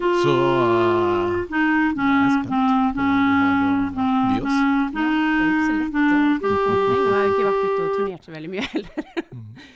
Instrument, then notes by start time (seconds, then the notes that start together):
clarinet
0.00 F4
1.49 D#4
1.94 C#4
2.47 C4
2.93 C#4
3.93 C4
4.41 C#4
4.92 D#4
5.91 D4
6.40 G4